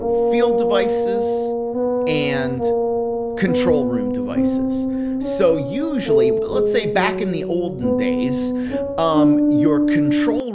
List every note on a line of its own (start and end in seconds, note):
0.00 1.74 A#3
1.74 2.58 B3
2.58 3.45 A#3
3.46 4.33 B3
4.34 5.21 C4
5.21 6.06 C#4
6.06 6.49 A3
6.51 6.94 G#3
6.94 7.81 F#3
7.81 8.68 B3
8.70 9.12 C#4
9.12 10.40 D4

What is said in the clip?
field devices and control room devices. So, usually, let's say back in the olden days, um, your control